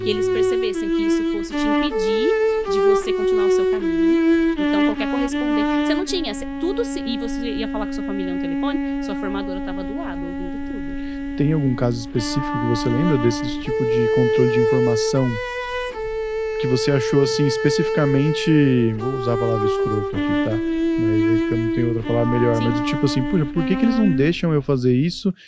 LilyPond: \new Staff \with { instrumentName = "viola" } { \time 4/4 \tempo 4 = 79 fis'4 e'4 d'8 a'4 g'8 | fis'4 e'4 d'8 cis'8 d'4 | cis'1~ | cis'1 |
d'2 a'2 | b'4 a'2.~ | a'4 g'4. d'8 e'4~ | e'4 d'2 c'4 | }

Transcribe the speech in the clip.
Que eles hum. percebessem que isso fosse te impedir de você continuar o seu caminho Então, qualquer correspondente. Você não tinha. Você, tudo se, E você ia falar com sua família no telefone, sua formadora estava do lado, ouvindo tudo. Tem algum caso específico que você lembra desse tipo de controle de informação que você achou, assim, especificamente. Vou usar a palavra escroto aqui, tá? Mas é porque eu não tenho outra palavra melhor. Sim. Mas do tipo assim, puxa, por que, que eles não deixam eu fazer isso?